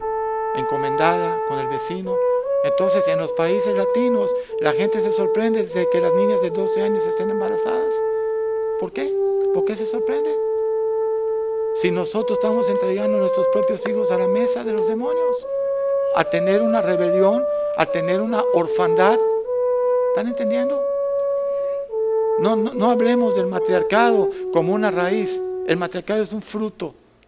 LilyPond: \new Staff \with { instrumentName = "horn" } { \time 4/4 \tempo 4 = 74 a'2~ a'8 b'8 cis''4 | b'4. a'4. b'4 | a'2. g'4 | a'2. b'4 |
c''4 b'4 a'8 b'8 cis''4 | d''2 cis''8 b'8 a'4 | b'4 cis''2 a'4 | b'4 a'8 g'8 fis'2 | }